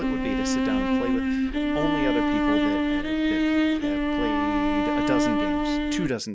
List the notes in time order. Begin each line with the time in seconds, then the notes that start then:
0.00 C4
1.53 D4
3.04 D#4
3.80 D4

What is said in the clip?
it would be to sit down and play with only other people that uh, that have played a dozen games, two dozen